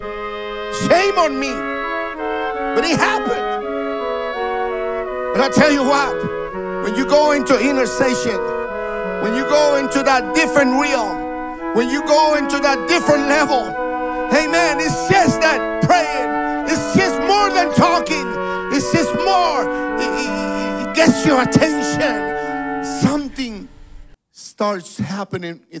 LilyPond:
<<
  \new Staff \with { instrumentName = "flute" } { \time 4/4 \tempo 4 = 83 dis''2 e''4 fis''4 | gis''8 fis''8 e''4 fis''8 e''8 dis''4 | cis''2 dis''2 | e''2 fis''2 |
gis''2 fis''2 | gis''8 fis''8 e''4 fis''4 e''4 | d''4 cis''4 d''4 b'4 | e''2 fis''2 | }
  \new Staff \with { instrumentName = "oboe" } { \time 4/4 c''2 cis''4 c''8 cis''8 | dis''4 cis''2 b'4~ | b'4 ais'4 b'2~ | b'1~ |
b'4 cis''2 b'4~ | b'4 cis''4 a'4 b'8 cis''8 | fis'8 gis'8 ais'4 b'4 fis'4 | b'4 a'2. | }
  \new Staff \with { instrumentName = "clarinet" } { \time 4/4 gis'2. a'4 | gis'2 fis'2 | gis'4 fis'2. | gis'2 dis'2 |
e'2. dis'4 | e'2 d'4. cis'8 | d'8 e'8 fis'2 d'4~ | d'4 cis'4 d'4 cis'4 | }
  \new Staff \with { instrumentName = "bassoon" } { \time 4/4 gis2 cis'8 e'8 dis'8 cis'8 | c'8 gis8 cis'8 b8 ais4 b4 | e4 fis4 b,4 b8 ais8 | gis8 fis8 e4 b2 |
e'8 dis'8 cis'8 b8 a4 b4 | e4 a4 d'4 gis8 ais8 | b4 fis4 b4. a8 | g4 a4 d2 | }
>>